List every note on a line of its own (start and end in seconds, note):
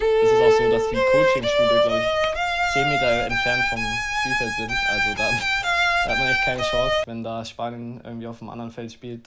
0.00 0.93 A4
0.93 1.40 C5
1.42 1.88 D5
1.88 2.35 D#5
2.35 3.29 F5
3.29 3.76 G5
3.76 4.68 G#5
4.68 5.15 G5
5.17 5.40 G#5
5.40 5.63 G5
5.63 6.08 F5
6.08 6.55 G5
6.58 7.04 D#5